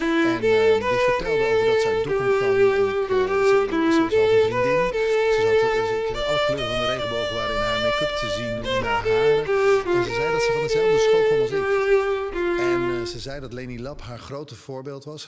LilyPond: \new Staff \with { instrumentName = "violin" } { \time 4/4 \tempo 4 = 146 e'4 a'4 b'4 a'4~ | a'4 g'2~ g'8 fis'8 | g'4 e'4 a'4 b'4 | a'2. d''4 |
dis''4 d''2.~ | d''4 c''8 ais'8 a'4 g'4 | f'8 ais'4. a'2 | g'2 f'2 | }